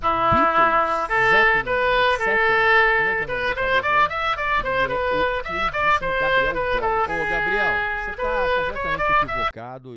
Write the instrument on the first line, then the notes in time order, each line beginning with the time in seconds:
oboe
0.02 E4
1.09 A4
1.66 B4
2.18 A4
3.28 B4
3.56 C5
3.82 D5
4.09 E5
4.37 D5
4.63 C5
4.88 B4
5.44 E5
5.72 D5
6.01 C5
6.54 B4
6.81 A4
7.08 G#4
8.18 B4
8.74 C#5
8.98 D5
9.27 E5